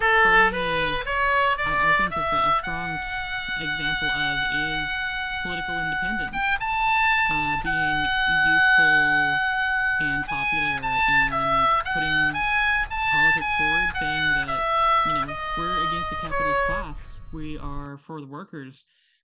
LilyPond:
\new Staff \with { instrumentName = "oboe" } { \time 4/4 \tempo 4 = 114 a'4 b'4 cis''4 d''4 | e''4 fis''2.~ | fis''1 | g''8 a''2 fis''4.~ |
fis''2.~ fis''8 gis''8~ | gis''8 a''4 e''4 fis''4 gis''8~ | gis''8 a''4 gis''4 fis''4 e''8~ | e''4 dis''2 cis''4 | }